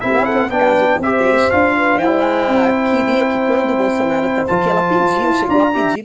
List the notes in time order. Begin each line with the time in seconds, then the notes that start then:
0.00 C4 E4 G4 E5
0.24 A4 F#5
0.49 B3 D4 B4 G5
0.99 C4 G4 C5 E5
1.50 D4 F4 F5
1.76 B4
1.98 E4 C5 G5
2.04 E4
2.47 C4
4.47 F3 F4 A5
4.99 F4
5.21 E4
5.47 D4 D5 A#5
5.73 G4 E5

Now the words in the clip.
própria Orcásio Cortez, ela queria que quando o Bolsonaro estava aqui, ela pediu, chegou a pedir